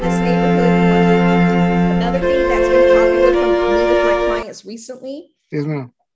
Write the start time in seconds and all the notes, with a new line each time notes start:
0.00 F3 C4 A4 F5
2.20 A3 F4 C5
3.33 A#3 A#4 D5